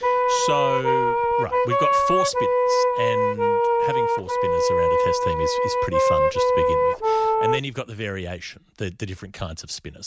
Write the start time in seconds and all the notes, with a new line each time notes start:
0.01 B4
0.82 A#4
1.50 B4
1.68 C#5
2.33 B4
3.36 A#4
4.26 B4
5.90 C5
6.33 B4
7.00 A4